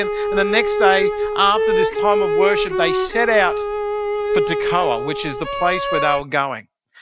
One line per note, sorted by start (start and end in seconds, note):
0.00 1.52 G#4
1.52 1.91 A4
1.94 2.70 G#4
2.70 3.09 F#4
3.11 5.44 G#4
5.44 6.22 C#5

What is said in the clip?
And, and the next day, after this time of worship, they set out for Tekoa, which is the place where they were going.